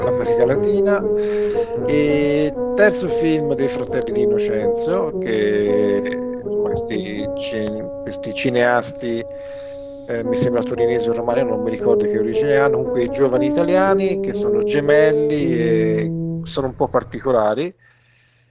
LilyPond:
\new Staff \with { instrumentName = "tuba" } { \time 4/4 \tempo 4 = 117 b8 ais8 gis8 g8 gis4 ais8 b8 | cis'4 b4 ais4 b8 ais8 | gis4 ais4 fis4 b4~ | b8 gis8 ais8 fis8 cis'2~ |
cis'1 | b4 ais4 b4 gis4 | a4 b8 cis'8 d'4 g4 | gis4 a4 e2 | }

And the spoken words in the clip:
l'America Latina. E terzo film dei fratelli di Innocenzo, che insomma, questi, questi cineasti, eh, mi sembra torinesi o romani, non mi ricordo che origine hanno, comunque i giovani italiani che sono gemelli e sono un po' particolari.